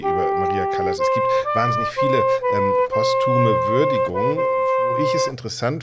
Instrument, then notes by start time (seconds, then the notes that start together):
saxophone
0.01 G4
0.97 C5
1.43 D5
1.95 C5
2.40 B4
2.90 C5
4.12 B4
4.35 C5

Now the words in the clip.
über Maria Callas. Es gibt wahnsinnig viele ähm, posthume Würdigungen, wo ich es interessant